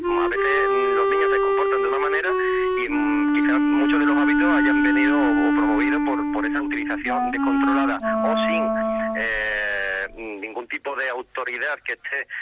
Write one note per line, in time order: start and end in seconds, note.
0.00 0.32 F4
0.33 2.22 G4
2.22 2.85 F#4
2.87 7.02 D4
7.02 7.31 B3
7.31 7.95 C#4
7.99 9.27 A3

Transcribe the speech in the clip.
A veces mm, los niños se comportan de una manera y mm, quizás muchos de los hábitos hayan venido o, o promovidos por, por esa utilización descontrolada o sin eh, ningún tipo de autoridad que esté